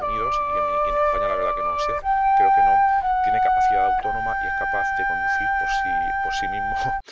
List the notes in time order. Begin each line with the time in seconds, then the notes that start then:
0.00 D5
2.02 G5
3.01 F#5
4.01 G5